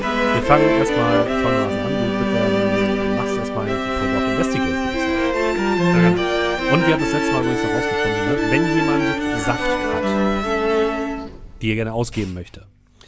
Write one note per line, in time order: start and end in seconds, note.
0.00 0.42 G#3
0.00 0.45 B3
0.00 0.42 B4
0.00 0.41 E5
0.41 0.83 A3
0.41 0.87 E4
0.41 1.05 A4
0.41 0.83 C5
0.84 1.26 B3
0.84 1.24 D4
0.84 1.27 D5
1.08 4.92 G4
1.24 1.66 C4
1.24 1.68 C4
1.24 1.68 E5
1.68 3.66 G3
1.68 3.64 B3
1.68 3.66 D5
3.64 4.89 C4
3.64 5.14 C4
3.64 4.49 E5
4.49 5.32 G5
4.92 5.33 E4
4.92 5.55 C5
5.14 5.33 A#3
5.33 5.54 A3
5.33 6.58 F4
5.33 6.16 A5
5.55 5.77 G3
5.55 5.76 A#4
5.77 6.16 F3
5.77 5.94 C5
5.94 6.15 A4
6.16 6.58 A#3
6.16 6.58 D5
6.16 6.98 G5
6.58 6.99 C4
6.58 7.84 E4
6.58 6.78 C5
6.78 6.99 A#4
6.98 7.41 C#4
6.98 9.59 A4
6.98 7.40 A5
7.43 8.77 D4
7.43 8.36 F#5
7.84 8.35 D4
8.35 9.15 E4
8.35 8.99 A5
8.77 9.18 C#4
8.99 9.19 G5
9.15 10.40 D4
9.15 9.39 D4
9.15 10.01 F#5
9.40 9.59 C#4
9.59 9.80 B3
9.59 10.42 B4
9.82 10.02 A3
10.01 10.43 G3
10.01 11.26 E5
10.42 11.26 A3
10.42 11.27 C#4
10.42 11.25 A4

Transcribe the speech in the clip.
Wir fangen erstmal folgendermaßen an. Du ähm, machst erstmal eine Probe auf Investigate, würde ich sagen. Sehr gerne. Und wir hatten das letzte Mal übrigens noch rausgefunden, ne? wenn jemand Saft hat, die er gerne ausgeben möchte,